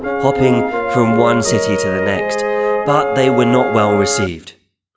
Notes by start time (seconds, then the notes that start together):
0.00 C#4 G#4 F5
0.34 C4 D#4
0.70 A#3 F4 C#5
1.09 G#3
1.44 F#3 A#4 D#5
2.14 G#3 G#4 C5
2.84 C#4 C#5 F5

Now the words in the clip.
hopping from one city to the next, but they were not well received.